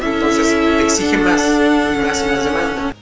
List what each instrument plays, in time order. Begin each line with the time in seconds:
0.00 cello C#4, viola E4, violin A4 E5
0.99 cello D4, viola D4, violin F#5
1.95 cello C#4, viola C#4